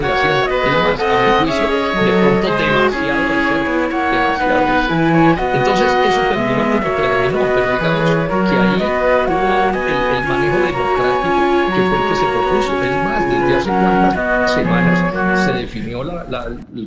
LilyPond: <<
  \new Staff \with { instrumentName = "flute" } { \time 4/4 \tempo 4 = 123 fis''4 dis''4 fis''4 e''8 dis''8~ | dis''2 cis''2 | fis''2 gis''4 fis''4~ | fis''4 e''2 dis''4 |
cis''2 dis''4 fis''4 | gis''2 ais''8 gis''4. | ais''2 gis''2 | fis''4 dis''4 cis''2 | }
  \new Staff \with { instrumentName = "oboe" } { \time 4/4 cis''4 b'4 dis''4 cis''4~ | cis''4 c''4 gis'2 | cis''4 b'4. cis''8 dis''4~ | dis''2 cis''4 b'4~ |
b'4 ais'4 b'4 cis''4 | dis''4 cis''2.~ | cis''2.~ cis''8 b'8 | ais'4 fis'4 gis'4 fis'4 | }
  \new Staff \with { instrumentName = "viola" } { \time 4/4 fis'4. gis'8 a'4 gis'4 | a'4 gis'8 fis'8 e'2~ | e'4 dis'4 e'4 fis'4~ | fis'4 b4 fis'2 |
gis'4 fis'2.~ | fis'4 f'4 fis'4 f'4 | fis'2. f'4 | cis'4 b2 ais4 | }
  \new Staff \with { instrumentName = "cello" } { \time 4/4 ais4 b4 c'4 cis'4 | fis4 gis4 cis'4. b8 | ais4 b4 e4 b4~ | b8 ais8 gis4 ais4 b4 |
e4 fis4 b4 ais4 | b4 cis'8 b8 ais8 b8 cis'4 | fis8 gis8 ais8 b8 cis'4 cis4 | fis4 b4 f4 fis4 | }
>>